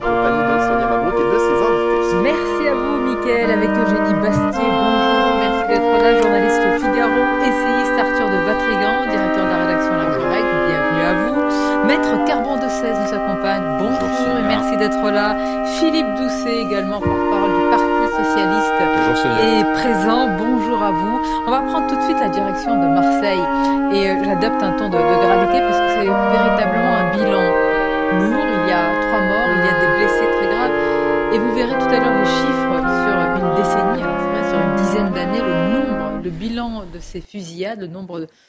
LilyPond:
<<
  \new Staff \with { instrumentName = "flute" } { \time 4/4 \tempo 4 = 53 d''2. dis''4 | f''2 g''2 | dis''4 d''4. dis''16 f''16 dis''4~ | dis''2. ais''4 |
g''2 ais''4 gis''4 | f''8 ais''8 gis''4 f''4 dis''8 cis''8 | c''8 cis''8 c''2 ais'4 | c''4 gis'8 g'8 f'4 dis'4 | }
  \new Staff \with { instrumentName = "oboe" } { \time 4/4 f'4 ais'2. | c''4 ais'8 gis'8 g'2~ | g'4 gis'4 g'2~ | g'2. ais'4~ |
ais'2. gis'4~ | gis'2 cis''8 c''8 ais'8 gis'8 | g'4 gis'2. | g'4 f'8 dis'8 cis'4 c'4 | }
  \new Staff \with { instrumentName = "clarinet" } { \time 4/4 ais4 f'2 dis'8. d'16 | c'4 d'2. | dis'4 f'8 dis'8 d'4 c'4~ | c'2. f'4 |
dis'1 | cis'4. dis'8 f'4 ais4 | dis'2 f'2 | c'4. ais8 gis2 | }
  \new Staff \with { instrumentName = "bassoon" } { \time 4/4 ais,4 ais4 gis4 g4 | a4 ais4 b2 | c'2 b4 c'4~ | c'2. d'4 |
dis'2. c'4 | cis'4. c'8 ais8 gis8 g8 f8 | dis4 gis4 f8 dis8 d4 | e4 f4. g8 gis4 | }
>>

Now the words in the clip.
compagnie de Sonia Mabrouk et de ses invités. Merci à vous, Mickaël, avec Eugénie Bastier. Bonjour, merci d'être là. Journaliste au Figaro, essayiste Arthur de Vatrigan, directeur de la rédaction L'Incorrect. Bienvenue à vous. Maître Carbon de 16 nous accompagne. Bonjour, et merci d'être là. Philippe Doucet, également porte-parole du Parti Socialiste. Bonjour Sonia. Et présent. Bonjour à vous. On va prendre tout de suite la direction de Marseille. Et euh, j'adopte un ton de, de gravité parce que c'est véritablement un bilan euh, lourd. Il y a trois morts, il y a des blessés très graves. Et vous verrez tout à l'heure les chiffres sur une décennie, alors c'est vrai, sur une dizaine d'années, le nombre, le bilan de ces fusillades, le nombre